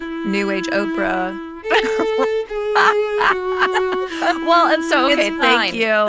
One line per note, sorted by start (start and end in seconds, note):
0.00 1.63 E4
1.63 2.45 A4
2.48 3.29 G#4
3.29 4.09 F#4
4.09 5.74 E4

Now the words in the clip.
new age Oprah. well, and so, okay, thank you.